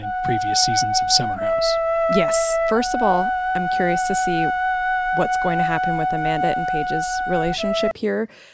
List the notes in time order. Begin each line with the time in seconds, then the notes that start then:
0.00 F#5
1.36 E5
2.72 F#5
7.57 E5